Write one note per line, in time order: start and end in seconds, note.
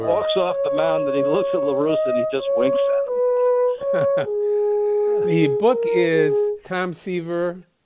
0.00 0.47 D#5
0.47 1.86 C#5
1.86 2.34 D#5
2.36 3.06 C#5
3.06 3.77 B4
3.78 4.23 C#5
4.23 5.65 G#4
5.67 6.11 A#4
6.11 6.59 G#4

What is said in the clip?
walks off the mound and he looks at La Russa and he just winks at him. the book is Tom Seaver,